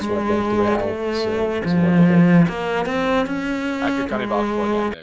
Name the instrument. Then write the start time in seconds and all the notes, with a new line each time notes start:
cello
0.00 G#3
0.80 A3
1.64 F3
2.48 A#3
2.85 C4
3.26 C#4
4.10 G#3